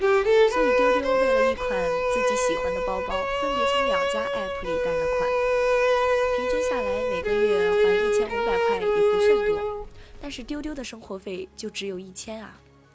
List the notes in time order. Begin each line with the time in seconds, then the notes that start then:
0.00 G4
0.24 A4
0.50 B4
1.03 C5
1.56 B4
3.10 C#5
4.64 B4
7.22 G#4
8.29 A#4
8.80 G#4